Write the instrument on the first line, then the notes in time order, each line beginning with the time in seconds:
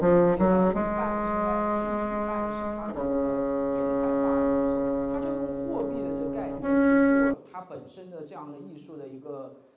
bassoon
0.00 F3
0.38 F#3
0.74 G#3
2.94 C#3
6.60 C#4